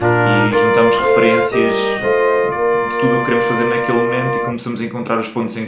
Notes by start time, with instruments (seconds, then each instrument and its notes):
0.00 tuba A#2, trombone D4, horn F4, trumpet A#4
0.51 tuba A#3, trombone F4, horn A#4, trumpet D5
0.98 tuba A3, horn C5, trumpet F5
1.50 tuba G3, trombone G4, horn A#4, trumpet D#5
2.00 tuba A3, trombone F4, horn C5
2.50 tuba A#3, horn A#4, trumpet D5